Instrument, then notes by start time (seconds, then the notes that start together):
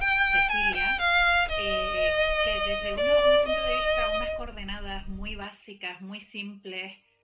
violin
0.00 G5
0.49 G#5
0.74 G5
0.99 F5
1.48 D#5
2.97 D5
3.45 D#5